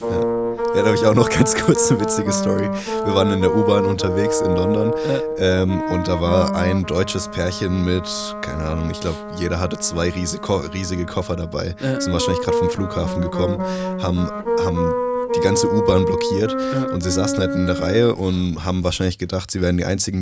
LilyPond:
\new Staff \with { instrumentName = "bassoon" } { \time 4/4 \tempo 4 = 106 ais,4 ais4 a4 ais8 a8 | g4 a4 ais4 dis4~ | dis2 dis'4 g4 | gis1~ |
gis1~ | gis4 cis'8 b8 ais8 gis8 fis8 f8 | fis4 gis8 ais8 b4 ais4~ | ais4 c'4 cis'2 | }